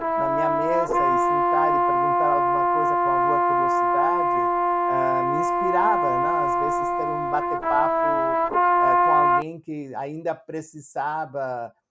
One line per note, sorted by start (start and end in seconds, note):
0.00 0.90 E4
0.91 7.62 F4
7.62 8.52 E4
8.53 9.42 F4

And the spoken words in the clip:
na minha mesa e sentar e perguntar alguma coisa com alguma curiosidade, uh, me inspirava, né? às vezes, ter um bate-papo uh, com alguém que ainda precisava